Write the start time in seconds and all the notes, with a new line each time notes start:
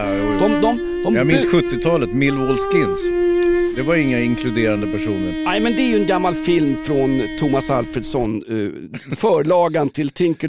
0.02 D4
0.75 F4
2.26 G4
3.00 F4
3.74 D#4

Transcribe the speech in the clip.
Ja, ja, jo, jo. De, de, de Jag minns bu- 70-talet, Millwall Skins. Det var inga inkluderande personer. Nej men det är ju en gammal film från Thomas Alfredsson, eh, förlagan till Tinker